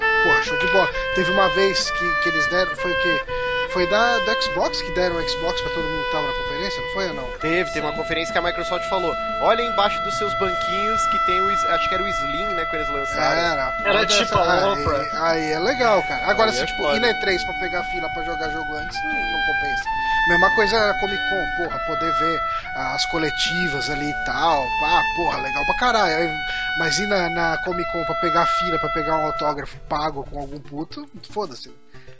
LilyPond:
\new Staff \with { instrumentName = "oboe" } { \time 4/4 \tempo 4 = 65 a'8 b'8 c''4 d''4 c''8 b'8 | c''4 b'2. | e''1~ | e''1~ |
e''8 fis''2.~ fis''8~ | fis''8 g''4 a''4 fis''4 e''8~ | e''8 fis''2 a''4 gis''8 | fis''2 e''2 | }